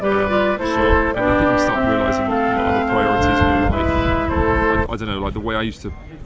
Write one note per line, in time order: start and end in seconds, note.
0.00 0.57 G3
0.00 0.28 G4
0.00 0.59 B4
0.00 0.57 D5
0.28 0.56 F4
0.57 1.15 A3
0.57 1.15 E4
0.57 1.14 A4
0.57 1.14 C5
1.14 1.73 B3
1.14 1.74 D4
1.14 2.28 G4
1.14 1.71 D5
1.72 2.26 C4
1.72 3.16 C4
1.72 2.29 E5
2.26 3.69 A3
2.26 2.55 A4
2.26 3.72 F5
2.55 2.84 B4
2.88 3.71 C5
3.16 3.71 D4
3.71 4.28 G#3
3.71 4.85 E4
3.71 4.28 B4
3.71 4.28 E5
4.28 4.86 A3
4.28 4.86 A4
4.28 4.85 C5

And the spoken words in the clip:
Um, Sure. and I think you start realizing, you know, other priorities in your life. I, I don't know, like the way I used to